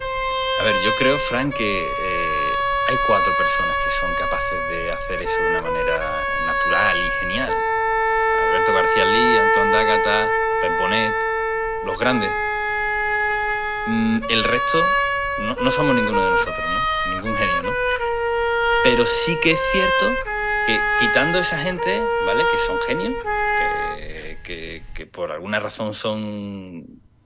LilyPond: \new Staff \with { instrumentName = "oboe" } { \time 4/4 \tempo 4 = 80 c''2 cis''2~ | cis''2. a'8 b'8 | cis''2 a'2~ | a'1 |
gis'2. cis''4~ | cis''8. b'8. ais'8 dis''4 cis''8 b'8 | ais'2 c''4 gis'4~ | gis'4 ais'2 gis'4 | }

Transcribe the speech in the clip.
A ver, yo creo, Frank, que eh, hay cuatro personas que son capaces de hacer eso de una manera natural y genial. Alberto García Lee, Antoine Dagata, Pep Bonet, los grandes. Mm, el resto no, no, somos ninguno de nosotros, ¿no? Ningún genio, ¿no? Pero sí que es cierto que quitando esa gente, ¿vale? Que son genios, que, por alguna razón son